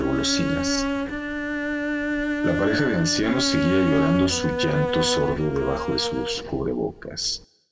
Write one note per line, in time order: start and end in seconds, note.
0.00 1.07 C#4
1.09 3.23 D4
3.23 4.29 C#4
4.29 5.36 B3
5.37 6.44 A#3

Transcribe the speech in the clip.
golosinas. La pareja de ancianos seguía llorando su llanto sordo debajo de sus cubrebocas.